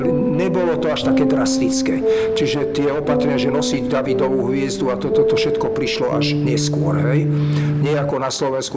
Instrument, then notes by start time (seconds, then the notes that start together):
tuba
0.00 B3
1.02 C4
2.00 A3
3.06 B3
4.05 G3
5.08 A3
6.08 D3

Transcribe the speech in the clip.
Nebolo to až také drastické. Čiže tie opatrenia, že nosiť Davidovú hviezdu a toto to, to všetko prišlo až neskôr. Hej. Nie ako na Slovensku.